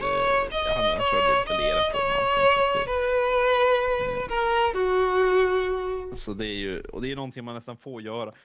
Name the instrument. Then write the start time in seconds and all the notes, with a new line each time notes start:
violin
0.00 C#5
0.51 D#5
0.98 C#5
1.46 D#5
1.93 C#5
2.86 B4
4.28 A#4
4.74 F#4